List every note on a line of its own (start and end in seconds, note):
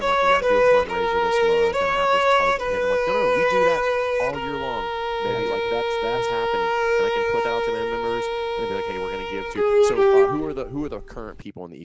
0.00 0.42 C#5
0.42 0.85 B4
0.88 1.72 A#4
1.72 2.58 C#5
2.58 4.32 B4
4.33 9.55 A#4
9.55 9.96 G#4
9.96 10.39 G4